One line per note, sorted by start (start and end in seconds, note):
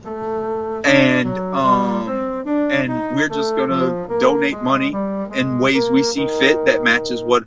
0.04 0.83 A3
0.83 1.23 D4
1.23 1.63 F#3
1.63 2.04 G3
2.06 2.44 C4
2.44 2.85 D4
2.87 3.28 D#4
3.29 3.68 A3
3.68 4.08 F3
4.08 4.48 A#3
4.50 4.91 G#3
4.91 5.28 G3
5.28 5.69 G#3
5.73 6.14 A#3
6.15 7.36 D#3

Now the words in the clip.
and um, and we're just going to donate money in ways we see fit that matches what